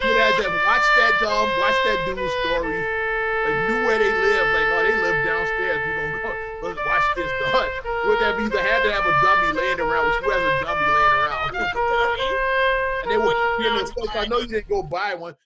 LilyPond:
\new Staff \with { instrumentName = "oboe" } { \time 4/4 \tempo 4 = 138 c''4 d''2 c''4~ | c''4 b'4 a'2~ | a'1~ | a'2.~ a'8 d''8~ |
d''8 c''4. ais'4. c''8~ | c''8 d''4. c''8 ais'4 c''8~ | c''8 d''4. dis''8 f''8 ais'4 | c''2 ais'2 | }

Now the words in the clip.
you had to watch that dumb, watch that dude's story. Like knew where they live. Like oh they live downstairs. You're gonna go let's watch this dog. Would that be? either had to have a dummy laying around, which who has a dummy laying around? dummy. And they would put you in the you place. found I know you didn't go buy one.